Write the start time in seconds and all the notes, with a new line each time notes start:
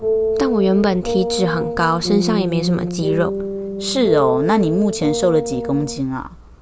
0.00 A3
1.03 A#3
2.03 F3
3.00 G3
4.03 A3
5.00 A#3